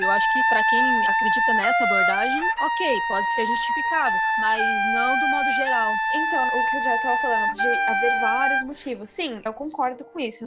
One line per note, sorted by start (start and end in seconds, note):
0.00 1.62 A5
1.62 2.13 F5
2.13 2.40 G5
2.41 2.54 A5
2.56 4.04 A#5
4.04 4.57 A5
4.57 5.65 G5
5.65 7.54 A5
7.57 8.66 G5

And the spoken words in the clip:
Eu acho que, pra quem acredita nessa abordagem, ok, pode ser justificável, mas não do modo geral. Então, o que o Jair tava falando, de haver vários motivos. Sim, eu concordo com isso.